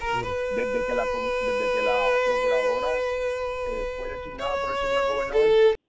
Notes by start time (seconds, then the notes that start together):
0.00 A#4
0.23 B4
4.39 C#5
5.33 A4